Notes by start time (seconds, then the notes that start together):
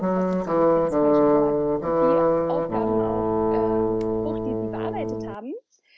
0.00 F#3
0.45 E3
0.90 D3
1.80 E3
2.68 A2